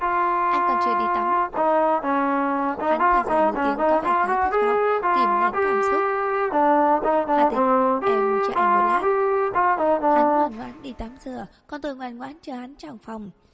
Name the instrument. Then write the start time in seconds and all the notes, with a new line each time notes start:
trombone
0.00 F4
1.56 D#4
2.02 C#4
2.80 D#4
2.99 F4
3.28 D#4
3.55 C#4
3.77 D#4
4.03 F4
4.27 F#4
4.51 G#4
5.02 F4
5.53 G4
6.52 D4
7.04 D#4
7.27 D4
7.54 C4
8.01 G4
8.54 F4
9.01 G4
9.54 F4
9.78 D#4
10.00 D4